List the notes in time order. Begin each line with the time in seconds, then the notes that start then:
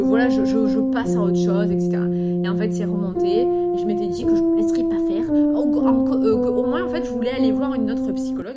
0.00 C4
1.03 F3
3.15 F4
4.22 E4
5.27 D4
5.78 C4
6.32 B3
7.36 C4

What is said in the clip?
voilà, je, passe à autre chose, etc. Et en fait, c'est remonté. Et je m'étais dit que je me laisserais pas faire. Au, au moins, en fait, je voulais aller voir une autre psychologue